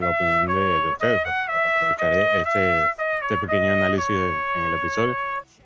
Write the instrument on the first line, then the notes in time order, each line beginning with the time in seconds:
trumpet
0.00 E5
0.47 C#5
1.00 D#5
1.25 F#5
1.48 E5
1.98 D#5
2.45 E5
2.98 D#5
3.21 C#5
3.48 D#5
3.97 C#5